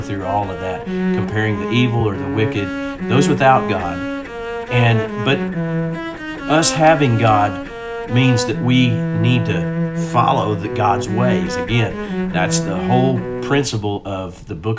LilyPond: \new Staff \with { instrumentName = "cello" } { \time 4/4 \tempo 4 = 141 cis'8 c'8 ais4 fis4 gis4~ | gis4 cis4 cis'4 fis4 | gis4 cis'4 ais4 b8 a8 | gis8 fis8 e4 e'8 dis'8 cis'8 c'8 |
cis'2 ais4 b4 | e1~ | e4 b,4 fis4 b8 ais8 | gis8 fis8 e4 fis4 b,4 | }